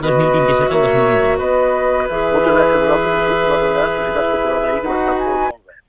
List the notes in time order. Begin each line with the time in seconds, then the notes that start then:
0.00 B3 F#4 B4 D#5
0.68 A#3 C#5 E5
1.38 B3 B4 D#5
2.09 E3 G#4 E5
4.16 E4
4.82 D#4 F#4 F#5
5.18 G#5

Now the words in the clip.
2027, el 2029. Moltes gràcies a vosaltres i una altra vegada felicitats pel programa ahir, que va estar molt, molt bé.